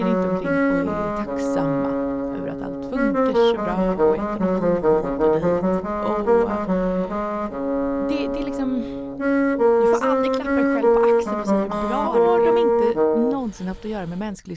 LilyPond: \new Staff \with { instrumentName = "bassoon" } { \time 4/4 \tempo 4 = 144 fis4 cis'4 gis4 cis4~ | cis2. cis'8 c'8 | ais8 gis8 fis8 dis8 gis8 fis8 f8 dis8 | cis8 dis8 f8 fis8 gis4 ais8 gis8 |
fis4 gis4 cis2~ | cis2 cis'4 ais4 | c'4 cis'4 ais4 gis8 g8 | gis4 ais2 dis4 | }